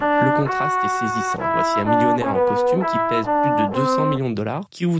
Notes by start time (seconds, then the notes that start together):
0.00 D4
0.46 F#4
1.39 E4
1.85 D4
2.22 C#4
2.33 B3
2.81 E4
3.25 D4
3.72 C4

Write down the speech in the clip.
Le contraste est saisissant. Voici un millionnaire en costume qui pèse plus de 200 millions de dollars, qui ouvre